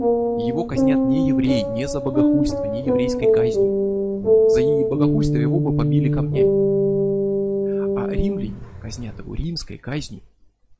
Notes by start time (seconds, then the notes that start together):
0.00 A#3
0.75 C4
1.46 C#4
2.13 D4
2.49 C#4
2.86 B3
3.21 A3
3.53 G3
4.24 A3
4.92 D3
6.34 G3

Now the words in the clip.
Его казнят не евреи, не за богохульство, не еврейской казнью. За богохульство его бы побили камнями. А римляне казнят его римской казнью